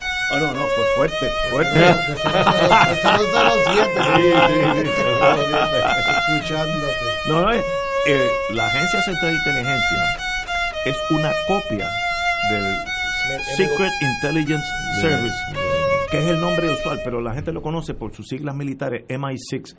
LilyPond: \new Staff \with { instrumentName = "violin" } { \time 4/4 \tempo 4 = 112 fis''4 cis''4 dis''4 f''4 | dis''4 f''8 dis''8 cis''4 c''4~ | c''4 cis''4 dis''4 f''4 | dis''2 cis''2 |
f''4 fis''4 f''4 fis''8 f''8 | dis''2 f''2 | fis''4 gis''2 fis''4~ | fis''4 cis''4 dis''2 | }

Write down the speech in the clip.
Oh, no, no, fue fuerte, fuerte. De 007. Escuchándote. No, no, eh, la Agencia Central de Inteligencia es una copia del Secret Intelligence Service, que es el nombre usual, pero la gente lo conoce por sus siglas militares MI6,